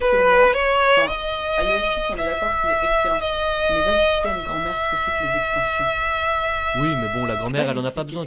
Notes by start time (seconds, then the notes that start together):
0.00 B4
0.53 C#5
1.07 D#5
2.17 E5
3.20 D#5
4.25 E5